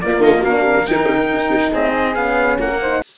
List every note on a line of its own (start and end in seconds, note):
0.00 0.44 A#3
0.00 0.86 A#3
0.00 0.44 F4
0.00 0.21 D5
0.21 0.43 D#5
0.44 0.85 D4
0.44 1.71 A#4
0.44 0.86 F5
0.85 2.14 D#4
0.85 1.71 D#4
0.85 1.72 G5
1.71 2.15 C4
1.71 2.57 G#4
1.71 2.15 D#5
2.15 2.58 B3
2.15 2.81 C#4
2.15 2.57 F5
2.58 3.01 A#3
2.58 2.80 A#4
2.58 3.02 F#5
2.81 3.02 D#4
2.81 3.02 C5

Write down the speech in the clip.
Jako uh, určitě první úspěšná, asi.